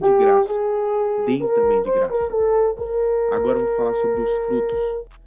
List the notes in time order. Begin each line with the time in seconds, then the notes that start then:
0.01 G4
0.46 G#4
1.40 A#4
1.85 C5
2.09 A#4
2.30 A4
2.77 A#4